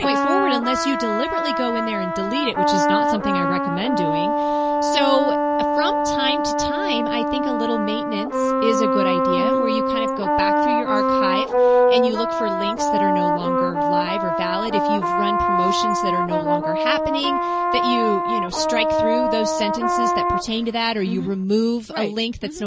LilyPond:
\new Staff \with { instrumentName = "trombone" } { \time 4/4 \tempo 4 = 94 cis'4 e'2. | d'4 cis'4 d'2~ | d'1~ | d'4 c'2. |
d'4 c'4 b4 e'4 | d'4 c'8 d'8 e'4 d'8 f'8~ | f'4. dis'16 d'16 dis'4 f'4~ | f'4 dis'2 f'4 | }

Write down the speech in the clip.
point forward, unless you deliberately go in there and delete it, which is not something I recommend doing. So from time to time, I think a little maintenance is a good idea mm-hmm. where you kind of go back through your archive and you look for links that are no longer live or valid. If you've run promotions that are no longer happening, that you, you know, strike through those sentences that pertain to that or you mm-hmm. remove a link that's mm-hmm.